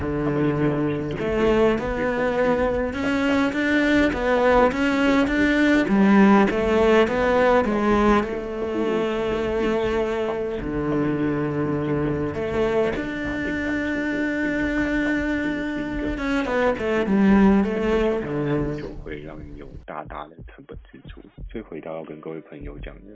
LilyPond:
\new Staff \with { instrumentName = "cello" } { \time 4/4 \tempo 4 = 102 d2 a4 b4~ | b4 cis'4 d'4 b4 | cis'4 d'4 g4 a4 | b4 gis4 a2~ |
a2 d2~ | d4 a4 d'2~ | d'2.~ d'8 cis'8 | b8 a8 g4 a4 d4 | }